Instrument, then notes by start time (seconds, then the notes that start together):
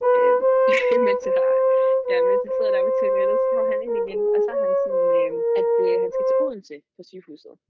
horn
0.01 B4
0.40 C5
0.79 B4
1.22 C5
2.04 B4
2.47 C5
3.86 A#4
4.09 G#4
4.50 C#5
4.88 C5
5.29 A#4
6.11 C5